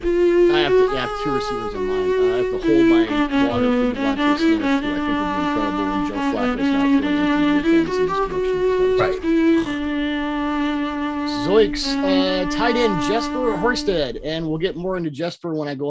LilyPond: \new Staff \with { instrumentName = "viola" } { \time 4/4 \tempo 4 = 137 f'4. fis'8 gis'2 | fis'2 e'4 d'8 cis'8 | b4 cis'8 d'8 e'8 cis'8 d'4~ | d'2 cis'8 b8 cis'4 |
d'4. e'8 fis'8 g'8 fis'4~ | fis'4 e'4 d'2~ | d'2. cis'4 | d'1 | }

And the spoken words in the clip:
I have to, yeah, I have two receivers on mine. Uh, I have to hold my water for DeVonta Smith, who I think will be incredible when Joe Flacco is not throwing empty beer cans in his direction because that was right. Just, Zoiks, uh, tight end Jesper Horsted, and we'll get more into Jesper when I go